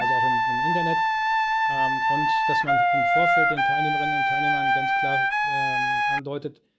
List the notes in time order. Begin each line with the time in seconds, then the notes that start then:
0.00 A5
2.66 F5
3.56 G5
5.31 G#5